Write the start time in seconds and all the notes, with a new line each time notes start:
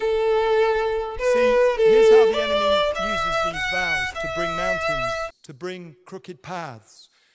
0.00 A4
1.18 B4
1.77 A4
2.33 D5
2.95 E5
3.53 F#5
4.14 E5